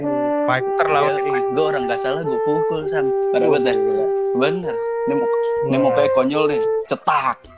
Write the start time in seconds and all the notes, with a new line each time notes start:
0.02 D4
0.56 G4
2.23 A4
2.82 G4
4.63 A#4
5.72 C5
6.31 A4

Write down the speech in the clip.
nih? Fighter lah. Ya, gue orang gak salah gue pukul sam. Parah banget dah. Bener. Ini mau ini mau kayak konyol nih. Cetak.